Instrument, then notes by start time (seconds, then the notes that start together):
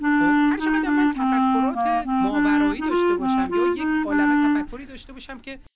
clarinet
0.00 D4
0.57 D#4
0.84 D4
1.15 C4
1.73 A#3
2.04 C4
2.30 D4
2.78 D#4
2.89 F4
3.18 C4
3.49 F4
3.75 D#4
4.07 D4